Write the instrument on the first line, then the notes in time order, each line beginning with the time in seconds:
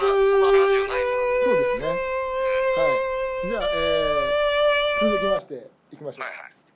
violin
0.00 G4
0.90 B4
1.81 C5
3.60 D5